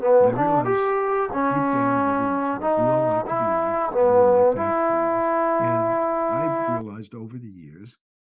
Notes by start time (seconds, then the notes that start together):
0.00 B3
0.36 D4
0.65 G4
1.32 C#4
2.60 D#4
3.26 E4
3.91 B3
4.56 E4